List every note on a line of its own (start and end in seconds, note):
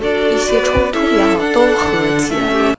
0.00 0.47 D4
0.00 0.92 F#4
0.00 0.46 A4
0.00 0.92 D5
0.47 0.93 B3
0.47 0.92 B4
0.92 1.38 C#4
0.92 1.39 E4
0.92 2.51 A4
0.92 1.38 E5
1.38 1.83 D4
1.38 2.32 D4
1.38 2.30 F#5
1.86 2.29 D3
2.29 2.74 A3
2.29 2.74 C#4
2.29 2.74 E5
2.51 2.74 G4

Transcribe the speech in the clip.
一些冲突也好，都和解了。